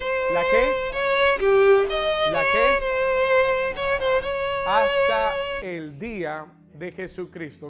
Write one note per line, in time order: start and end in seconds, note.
0.00 0.92 C5
0.92 1.39 C#5
1.39 1.86 G4
1.89 2.34 D#5
2.34 2.80 C#5
2.80 3.73 C5
3.76 3.99 C#5
3.99 4.22 C5
4.22 5.62 C#5